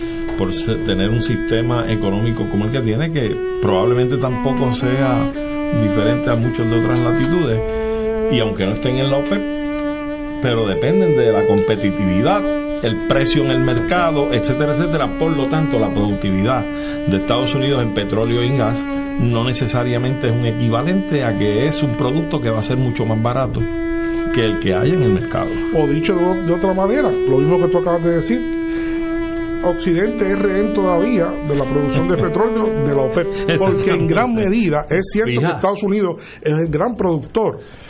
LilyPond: \new Staff \with { instrumentName = "viola" } { \time 4/4 \tempo 4 = 56 e'2. fis'4 | b8 cis'8 d'4 e'4 a4 | d'2 a'4 d'4 | e'4 d'4 cis'4 d'4~ |
d'4 cis'4 d'2~ | d'2 e'4 fis'8 e'8~ | e'4 fis'4 e'2 | d'4. c'8 a4 g4 | }